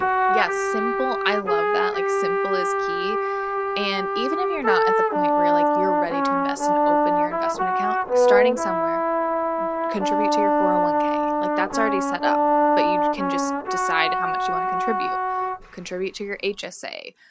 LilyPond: \new Staff \with { instrumentName = "trombone" } { \time 4/4 \tempo 4 = 123 fis'4 g'2 gis'4 | g'1~ | g'4. a'4 d'4.~ | d'8 cis'4 d'4. e'8 fis'8~ |
fis'8 b4 e'2~ e'8~ | e'8 d'2.~ d'8 | cis'4 d'2 cis'4 | fis'1 | }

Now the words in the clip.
yes, simple. I love that. Like simple is key. And even if you're not at the point where like you're ready to invest and open your investment account, starting somewhere, contribute to your 401k. Like that's already set up, but you can just decide how much you want to contribute. Contribute to your HSA.